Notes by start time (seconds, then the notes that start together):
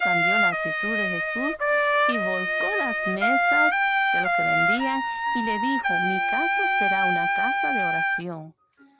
0.00 F5
0.52 D#5
1.59 D5
2.12 D#5
3.20 F5
3.71 G5
4.25 F5
4.79 A#5
5.83 G5